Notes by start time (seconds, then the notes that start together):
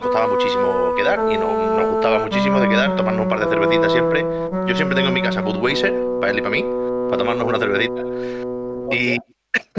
0.01 B3
1.15 A3
2.30 G3
2.84 F#3
3.38 E3
4.50 F#3
5.65 B2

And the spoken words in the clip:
costaba muchísimo quedar y no- nos gustaba muchísimo de quedar, tomarnos un par de cervecitas siempre. Yo siempre tengo en mi casa Budweiser, para él y para mí, para tomarnos una cervecita. Y,